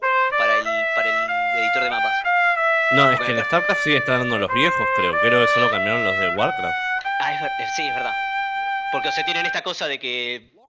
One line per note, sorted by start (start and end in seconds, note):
0.02 0.31 C5
0.31 0.63 D5
0.64 1.28 E5
1.28 1.91 F5
1.91 2.23 G5
2.24 2.56 F5
2.56 3.18 E5
3.18 4.45 D5
4.48 5.12 C5
5.12 5.72 D5
5.72 6.36 E5
6.38 7.02 F#5
7.04 9.57 G5